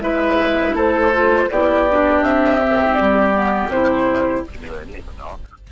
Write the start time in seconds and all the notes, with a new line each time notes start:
0.00 G#3 E4 B4 E5
0.74 A3 A4 C5
1.12 F4
1.50 B3 E4 G4 D5
1.90 D4
2.22 C4 E5
2.60 C4
2.93 D5
3.00 G3
3.33 B3
3.68 C3 E4 C5